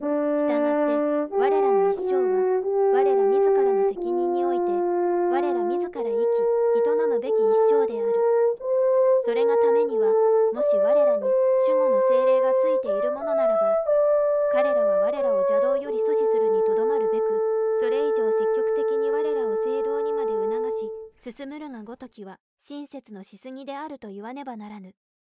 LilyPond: \new Staff \with { instrumentName = "horn" } { \time 4/4 \tempo 4 = 91 d'2 g'4 fis'4 | g'2 f'2~ | f'4 ais'2 a'4 | ais'4 c''4 ais'4 a'4 |
d''4 c''2~ c''8 d''8 | e''4 d''2 cis''4 | a'1~ | a'1 | }